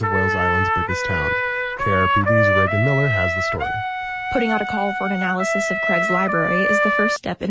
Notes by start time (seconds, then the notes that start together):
0.02 A4
0.88 B4
1.78 C#5
2.25 D5
2.67 E5
3.59 F#5
5.38 E5
6.27 D5